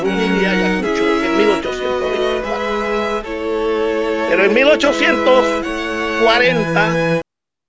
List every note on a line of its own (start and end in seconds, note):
0.00 0.82 F#3
0.00 0.40 C#4
0.00 0.82 A#4
0.00 0.82 F#5
0.44 0.84 D#4
0.82 1.62 C#4
0.82 1.64 E4
0.82 1.21 G#4
0.82 1.62 E5
1.21 1.61 A#4
1.62 2.01 B3
1.62 2.43 F#4
1.62 3.21 B4
1.62 2.43 D#5
2.01 2.41 A3
2.43 3.24 G#3
2.43 3.23 G#4
2.43 3.23 E5
3.21 4.82 A3
3.21 7.22 E4
3.21 4.81 A4
3.21 4.82 C#5
4.82 5.62 G#3
4.82 5.63 B4
4.82 5.62 E5
5.62 6.44 A3
5.62 6.43 C#5
5.62 6.42 F#5
6.42 7.22 E3
6.42 7.22 B4
6.42 7.22 G#5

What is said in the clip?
Junín y Ayacucho en 1824. Pero en 1840,